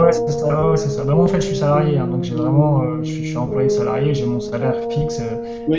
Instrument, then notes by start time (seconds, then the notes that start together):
tuba
0.00 A#3
0.58 G#3
1.12 G3
1.73 F3
2.30 D#3
3.48 G#3
4.60 A#3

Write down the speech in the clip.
Ouais, ouais, c'est ça. ouais. Ben, moi, en fait, je suis salarié, hein, donc j'ai vraiment, euh, je, suis, je suis employé salarié, j'ai mon salaire fixe, euh, Oui.